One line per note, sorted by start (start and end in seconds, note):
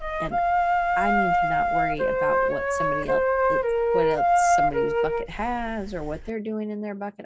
0.00 0.28 D#5
0.30 1.96 F5
1.98 2.49 C5
2.49 3.05 C#5
3.07 3.62 C5
3.62 4.16 A#4
4.16 4.71 F5
4.72 5.28 A#4